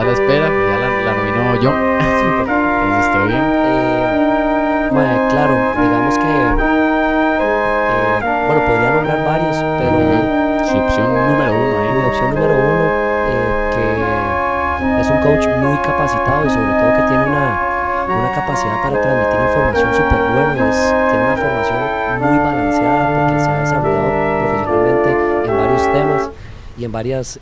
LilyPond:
<<
  \new Staff \with { instrumentName = "trumpet" } { \time 4/4 \tempo 4 = 73 d''2 dis''4 f''4 | g''2 gis''2 | g''4 gis''4 f''4 g''4~ | g''4. gis''8 ais''4 gis''4~ |
gis''1~ | gis''2 ais''4 gis''4 | g''4 gis''4 g''4 f''4~ | f''4 e''4 d''4 e''4 | }
  \new Staff \with { instrumentName = "flute" } { \time 4/4 b'2 c''4 ais'4~ | ais'2 c''4 ais'4~ | ais'4 c''4 ais'2~ | ais'4 c''4 cis''4 c''4~ |
c''4 cis''4 dis''4 cis''4 | dis''4 cis''2 c''4 | ais'4 c''4 ais'8 a'4.~ | a'4 ais'4 f'4 g'4 | }
  \new Staff \with { instrumentName = "trombone" } { \time 4/4 g'2. f'4 | dis'2. f'4 | dis'2 d'4 dis'4~ | dis'1~ |
dis'4 f'4 dis'8 gis'8 f'4 | dis'4 f'4 fis'8 f'8 dis'4 | cis'4 dis'4 e'4 d'4~ | d'2. cis'4 | }
  \new Staff \with { instrumentName = "tuba" } { \time 4/4 g2 c'4 d'4 | dis'4 d'4 c'4 d'4 | dis'4 gis4 ais4 dis4 | dis'8 d'8 c'8 ais8 gis8 g8 gis4~ |
gis4 cis'4 c'4 cis'4 | c'4 cis'4 fis4 gis4 | ais4 c'4 cis'4 d'4 | d4 g4 a2 | }
>>